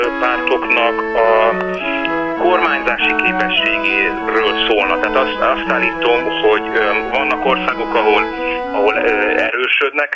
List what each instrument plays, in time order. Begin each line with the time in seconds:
0.00 bassoon C#4, clarinet E4, oboe G#4, flute C#5
0.33 bassoon B3
0.61 bassoon A3, oboe A4
1.19 bassoon G#3, clarinet F#4, flute D#5
1.50 bassoon F#3
1.78 bassoon C#4, clarinet E4, oboe G#4, flute E5
2.06 bassoon E3
2.35 bassoon A3, oboe C#5, flute F#5
2.67 bassoon G#3, flute G#5
2.95 bassoon A3, clarinet D#4, oboe F#4, flute F#5
3.25 bassoon F#3
3.54 bassoon G#3, clarinet E4, oboe B4, flute E5
3.86 flute F#5
4.16 bassoon A3, oboe C#5
4.75 bassoon B3, clarinet D#4, oboe B4
5.02 bassoon A3
5.32 bassoon G#3, clarinet E4, flute G#5
5.65 bassoon F#3, oboe A4
5.91 bassoon E3
5.97 oboe B4
6.24 oboe G#4
6.51 bassoon A3, oboe C#5, flute F#5
7.11 clarinet D#4, oboe B4
7.44 bassoon F#3
7.70 bassoon G#3, clarinet E4, flute G#5
8.00 bassoon A3
8.30 bassoon B3, flute F#5
8.62 clarinet C#4
8.91 bassoon B2, clarinet D#4
9.18 oboe A4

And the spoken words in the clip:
pártoknak a kormányzási képességéről szólna. Tehát azt, azt állítom, hogy vannak országok, ahol, ahol erősödnek